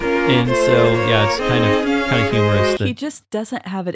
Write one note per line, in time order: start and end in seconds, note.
0.00 0.46 A#3
0.00 0.46 C#4
0.00 0.45 F4
0.00 0.45 A#4
0.46 0.91 A3
0.46 1.38 F4
0.46 0.92 C5
0.46 1.14 C5
0.91 1.38 A#3
0.91 1.39 C#5
1.14 1.37 A#4
1.37 1.83 C4
1.37 1.83 D#4
1.37 2.06 G#4
1.37 1.85 D#5
1.83 2.29 C#4
1.83 2.06 C#4
1.83 2.31 F5
2.07 2.54 G#4
2.07 2.30 C#5
2.30 2.76 G#3
2.30 2.77 C5
2.30 2.77 D#5
2.55 2.77 F#4